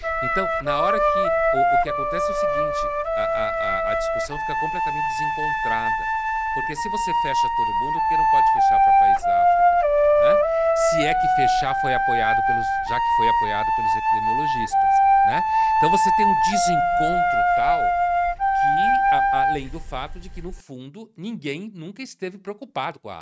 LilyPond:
\new Staff \with { instrumentName = "flute" } { \time 4/4 \tempo 4 = 98 e''4 d''4 e''8 f''8 d''4~ | d''4 e''2 a''4~ | a''2. ais''4~ | ais''4 a''4 g''4 f''4 |
d''4 e''4 fis''4 g''4~ | g''4 ais''4 a''2 | g''4 a''2 f''4~ | f''2 g''2 | }